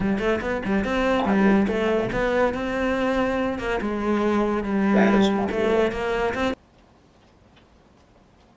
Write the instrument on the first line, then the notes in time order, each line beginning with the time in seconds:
cello
0.00 G3
0.18 A3
0.41 B3
0.65 G3
0.84 C4
1.24 G3
1.67 A3
2.12 B3
2.54 C4
3.58 A#3
3.81 G#3
4.63 G3
5.51 A3
5.91 A#3
6.34 C4